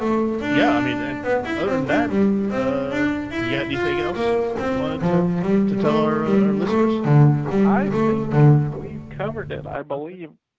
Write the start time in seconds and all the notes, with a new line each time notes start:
0.00 A3
0.40 D4
1.23 B3
1.45 E4
1.66 C4
1.88 D4
2.09 G3
2.50 C4
2.91 D4
3.30 E4
3.72 F4
4.15 A#3
4.59 C4
5.01 F3
5.41 G3
5.83 A3
6.25 G3
6.68 A3
7.04 D3
7.50 G3
7.92 A3
8.32 D3